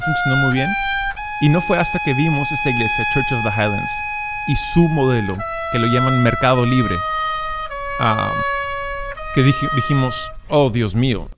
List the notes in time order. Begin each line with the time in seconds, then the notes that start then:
0.00 F5
0.55 G5
1.16 G#5
5.38 E5
6.54 D#5
7.69 C#5
9.16 D#5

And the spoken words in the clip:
funcionó muy bien. Y no fue hasta que vimos esta iglesia, Church of the Highlands, y su modelo, que lo llaman mercado libre, ah, que dijimos, oh Dios mío,